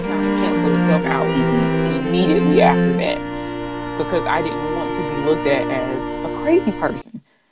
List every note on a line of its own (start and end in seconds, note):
0.00 0.53 G3
0.00 1.00 A#3
0.00 1.03 D4
0.00 2.01 A#4
0.55 1.02 F3
1.02 2.02 E3
1.02 3.02 C4
1.02 2.02 G4
2.02 3.02 F3
2.02 7.02 F4
2.02 3.03 A4
3.02 7.02 A#2
3.02 7.02 D4
3.02 7.02 A#4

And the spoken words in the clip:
kind of canceled itself out hmm immediately after that because I didn't want to be looked at as a crazy person.